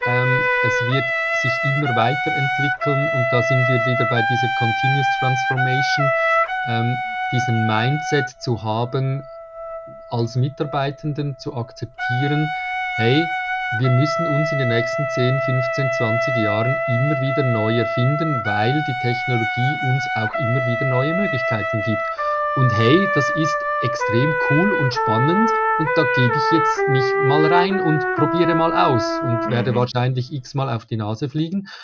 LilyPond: \new Staff \with { instrumentName = "trumpet" } { \time 4/4 \tempo 4 = 65 b'4 e''4 fis''4 e''4~ | e''8 g''4. fis''8 e''8 fis''4~ | fis''4 e''2.~ | e''4 fis''2 e''4~ |
e''1 | fis''2 e''2 | d''2 b'4 a'4 | b'8 a'8 g'4 fis'8 e'4. | }